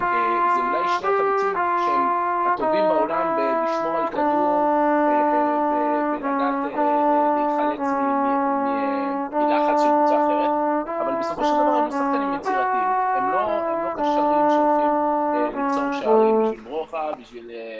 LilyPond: \new Staff \with { instrumentName = "trombone" } { \time 4/4 \tempo 4 = 116 f'2 g'4 f'4~ | f'4 dis'4 e'2 | d'1 | cis'4 d'2 cis'4~ |
cis'2 d'2~ | d'4 e'4 d'4 cis'4 | fis'2 e'4 d'4~ | d'2 cis'4 a4 | }